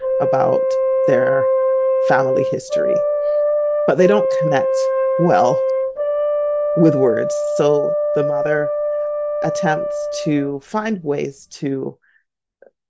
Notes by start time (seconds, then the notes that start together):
0.00 C5
2.69 D5
3.97 C5
5.96 D5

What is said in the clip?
about their family history but they don't connect well with words. So the mother attempts to find ways to